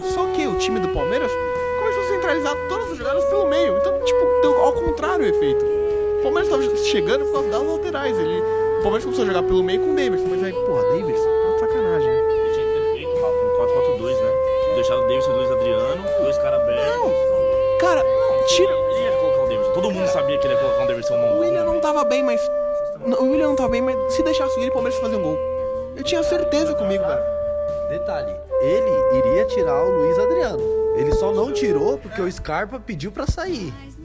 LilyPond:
\new Staff \with { instrumentName = "horn" } { \time 4/4 \tempo 4 = 60 fis'4 b'2 cis''4 | b'8. ais'16 gis'2. | a'4 fis'4. b'8 a'4~ | a'4 b'4 c''2 |
d''4 c''2. | cis''4 d''2 c''4~ | c''2 d''2~ | d''8 c''4 b'4 a'4 gis'8 | }